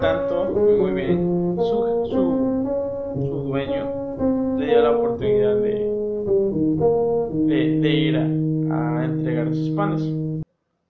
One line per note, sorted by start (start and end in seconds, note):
0.00 0.52 C#4
0.54 0.77 G#3
0.77 1.03 F#3
1.07 1.57 F3
1.57 2.09 A#3
2.12 2.64 C4
2.64 3.14 C#4
3.14 3.66 C#3
3.66 4.18 C#4
4.18 4.67 C4
4.67 5.19 A#3
5.21 6.26 G#3
6.26 6.51 G3
6.51 6.77 D#3
6.79 7.29 A#3
7.29 10.42 D#3